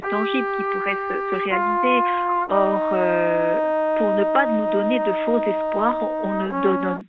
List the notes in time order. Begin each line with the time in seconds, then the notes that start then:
0.02 G4
1.50 F4
2.49 D#4
6.50 C#4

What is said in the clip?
tangible, qui pourrait se, réaliser. Or, euh, pour ne pas nous donner de faux espoirs, on ne, donne,